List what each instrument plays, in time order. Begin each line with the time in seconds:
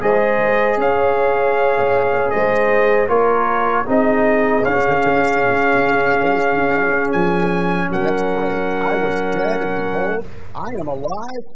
0.00 tuba G#3, trombone G#4, horn C5, trumpet D#5
0.77 tuba C#4, horn C#5, trumpet F5
2.30 tuba G#3, horn C5, trumpet D#5
3.08 tuba A#3, trombone F4, horn A#4, trumpet C#5
3.85 tuba C4, trombone D#4, horn G#4, trumpet D#5
4.63 trombone C#4, tuba C#4, trumpet F5
7.11 tuba F3, trumpet G#5
7.89 tuba F#3, horn A#4, trumpet F#5